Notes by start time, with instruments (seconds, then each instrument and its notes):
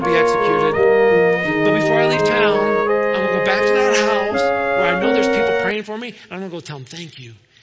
0.00 tuba A#3, trombone F4, horn A#4, trumpet C#5
0.37 tuba G#3
0.72 tuba G3, trombone A#3, trumpet D#5
1.10 tuba F3
1.43 tuba D#3, trombone D#4, horn G#4
1.80 horn G4
2.12 tuba G#3, horn G#4, trumpet C5
2.50 horn A#4, trumpet C#5
2.85 trombone G#4, horn C5, trumpet D#5
3.24 tuba F#3
3.58 tuba G#3
4.29 tuba C#4, horn C#5, trumpet F5
5.00 tuba C4, trombone A#4, trumpet F#5
5.37 tuba A#3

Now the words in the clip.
be executed. But before I leave town, I'm going to go back to that house where I know there's people praying for me, and I'm going to go tell them, thank you.